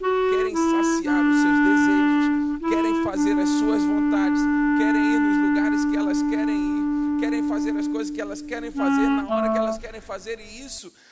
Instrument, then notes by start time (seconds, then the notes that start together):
clarinet
0.00 F#4
0.51 E4
1.02 D4
2.60 E4
3.10 D4
8.73 C#4
9.25 A3